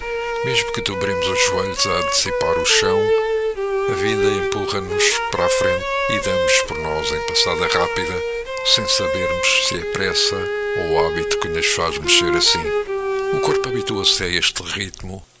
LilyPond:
\new Staff \with { instrumentName = "violin" } { \time 4/4 \tempo 4 = 135 ais'2 b'2 | cis''4 b'4 a'2 | g'2. gis'8 ais'8 | c''4 cis''4 c''4 ais'4~ |
ais'2. c''4~ | c''2 gis'2~ | gis'2. f'4 | ais'8 gis'8 g'2. | }